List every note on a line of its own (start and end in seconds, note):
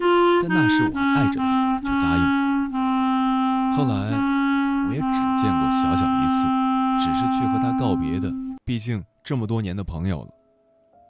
0.00 0.45 F4
0.46 0.91 D#4
0.91 1.34 C#4
1.34 1.79 C4
1.81 2.69 C#4
2.69 4.05 C4
4.08 4.96 C#4
4.96 8.57 C4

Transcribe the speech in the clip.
但那时我还爱着他，就答应了。后来，我也只见过小小一次，只是去和他告别的，毕竟这么多年的朋友了。